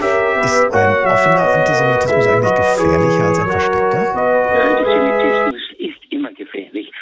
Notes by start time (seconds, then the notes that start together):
0.00 C#4 G4 A#4 E5
0.35 B3 B4
0.70 A#3 F#4 C#5 F#5
1.03 F#3 E5
1.37 B3 D#5
1.70 A#3 B4
2.07 G#3 E4 E5
2.42 F#3 F#4 D#5
2.77 E3 G#4 C#5
3.44 F#3 F#4 A#4
4.14 B3 B4 D#5
4.52 A#3
4.84 G#3 G#4 E5